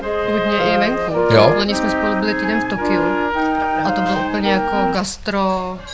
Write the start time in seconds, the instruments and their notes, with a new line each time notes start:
0.00 bassoon G#3, clarinet G#4, oboe C5, flute D#5
0.56 bassoon F3, flute F5
0.85 flute D#5
1.10 bassoon A#3, clarinet F4, oboe A#4, flute D5
1.37 oboe G#4
1.65 bassoon C4, clarinet D#4, oboe G4, flute D#5
2.20 oboe G#4, flute G#5
2.76 bassoon D4, clarinet F4, oboe A#4
3.30 clarinet D#4, bassoon D#4, flute G5
3.86 bassoon G#3, oboe C5, flute F5
4.14 flute G5
4.27 flute G#5
4.42 bassoon A#3, oboe A#4, flute G5
4.70 clarinet C4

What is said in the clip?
hodně i venku. Jo. Loni jsme spolu byli týden v Tokiu. A to bylo úplně jako gastro,